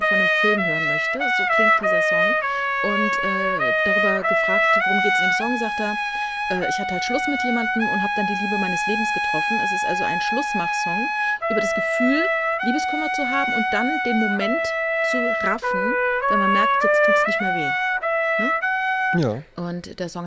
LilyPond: \new Staff \with { instrumentName = "trumpet" } { \time 4/4 \tempo 4 = 100 dis''4 e''4 fis''8 e''8 dis''4 | cis''2 dis''4 e''4 | fis''4 gis''2 fis''4~ | fis''4 gis''2.~ |
gis''2. e''4~ | e''4 fis''2. | e''2 b'4 cis''4 | d''8. e''16 fis''4 e''4 fis''4 | }